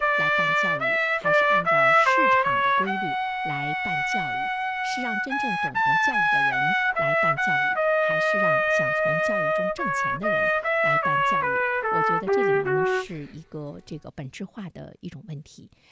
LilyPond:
\new Staff \with { instrumentName = "trumpet" } { \time 4/4 \tempo 4 = 147 d''2 e''4 d''4 | e''4 c''4 cis''4 fis''4~ | fis''1~ | fis''4 gis''4 a''4 gis''4 |
fis''4 e''4 fis''4 dis''4~ | dis''1 | cis''4 dis''4 e''4 cis''4 | b'4 a'4 g'4 fis'4 | }